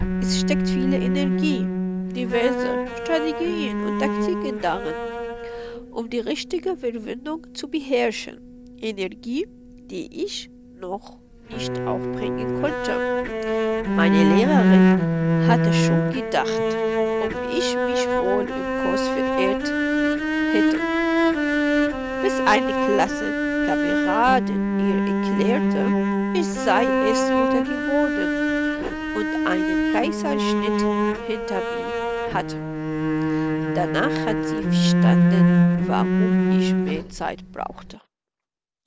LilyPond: \new Staff \with { instrumentName = "cello" } { \time 4/4 \tempo 4 = 52 fis2 b8 ais8 gis4 | ais4 b2.~ | b2 b,4 b8 a8 | g8 fis8 e4 a4 b4 |
c'4 d'8 dis'8 e'8 d'8 c'4 | d'4 g2 c'4 | d'4 dis'4 gis4 ais4 | dis2 f4 fis4 | }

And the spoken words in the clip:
Es steckt viele Energie, diverse Strategien und Taktiken darin, um die richtige Verwendung zu beherrschen. Energie, die ich noch nicht aufbringen konnte. Meine Lehrerin hatte schon gedacht, ob ich mich wohl im Kurs verirrt hätte. Bis eine Klassenkameradin ihr erklärte, ich sei erst Mutter geworden und einen Kaiserschnitt hinter mir hatte. Danach hat sie verstanden, warum ich mehr Zeit brauchte.